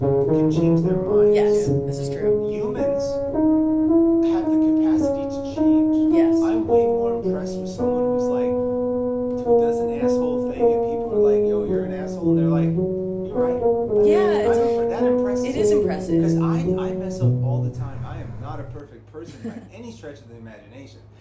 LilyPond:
\new Staff \with { instrumentName = "tuba" } { \time 4/4 \tempo 4 = 108 cis8 dis8 e8 fis8 gis4 cis4 | gis4 cis'4 dis'4 e'4 | dis'4 cis'4 dis'4 e'4 | ais4 fis4 b2~ |
b4 ais4 b4 ais4 | gis4 fis4 e4 fis4 | b8 ais8 gis4 ais4 b4 | gis8 fis8 e4 fis4 b,4 | }